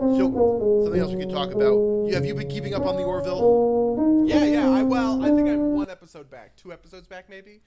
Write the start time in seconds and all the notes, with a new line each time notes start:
0.00 C4
0.35 A#3
0.59 G#3
0.93 F#3
1.53 G#3
2.13 C#3
2.77 C#4
3.38 A#3
3.97 D#4
4.30 D4
4.61 C4
5.22 D4